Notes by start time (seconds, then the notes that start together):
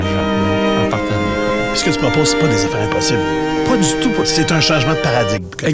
0.00 G3 D#4 A#4 D#5
0.90 G#3 C5 F5
1.81 A#3 D4 A#4
2.70 D#3 D#4 G5
4.50 A#4 D#5
4.94 D5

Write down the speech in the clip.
le jardin en partant de l'école. Puis ce que tu proposes, c'est pas des affaires impossibles. pas du tout. C'est un changement de paradigme.